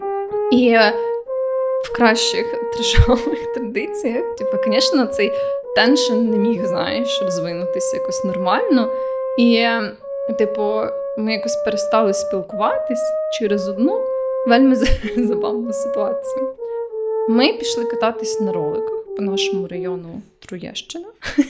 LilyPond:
\new Staff \with { instrumentName = "horn" } { \time 4/4 \tempo 4 = 96 g'8 gis'8 ais'4 c''4 ais'4~ | ais'2 gis'8 ais'8 c''4 | cis''4 b'4 ais'8 c''8 cis''4 | c''1 |
cis''2 d''2 | dis''4. cis''8 c''2 | gis'4 cis''4 c''8 ais'8 a'4 | ais'4 a'4. g'4 fis'8 | }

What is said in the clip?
І в кращих трешових традиціях, типу, звісно, цей теншн не міг, знаєш, розвинутися якось нормально. І Типу, ми якось перестали спілкуватись через одну вельми забавну ситуацію. Ми пішли кататись на роликах по нашому району Троєщина.